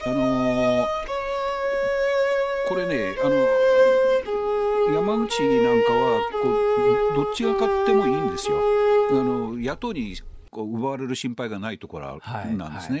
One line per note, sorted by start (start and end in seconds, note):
0.00 1.05 D#5
1.07 3.16 C#5
3.16 4.22 C5
4.25 5.29 G#4
5.29 6.31 A#4
6.31 7.36 G#4
7.41 8.43 G4
8.43 9.48 G#4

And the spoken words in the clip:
あのーこれね、あの山口なんかはこう、どっちが勝ってもいいんですよ。あの野党にこう奪われる心配がないところはいなんですね。